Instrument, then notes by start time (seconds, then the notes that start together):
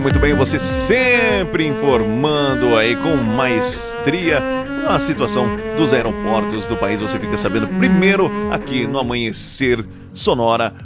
cello
0.00 D4
0.48 C4
0.96 B3
1.41 A3
2.35 D4
2.81 C#4
3.26 B3
3.74 A#3
4.24 C4
4.66 C#4
5.15 G#3
5.58 A3
6.07 G#3
6.54 A#3
7.01 C4
7.20 G#3
7.48 C#4
7.69 F#3
8.14 G#3
8.64 C#3